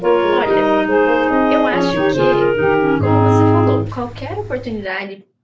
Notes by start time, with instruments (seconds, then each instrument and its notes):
0.00 tuba A#3, clarinet F4 C#5, saxophone A#4
0.22 tuba G#3
0.43 tuba G3, clarinet D#4 D#5
0.86 tuba G#3, saxophone G#4, clarinet C5
1.06 tuba A#3
1.29 tuba C4, clarinet D#5
1.70 tuba F3, clarinet C#4 C#5
1.93 tuba D#3, clarinet D#4, saxophone G4
2.13 tuba C#3, clarinet F4 C5, saxophone G#4
2.37 clarinet A#4
2.54 tuba D#3, clarinet D#4, saxophone G4
2.81 clarinet C#4
2.98 tuba G#2, clarinet C4 G#4, saxophone D#4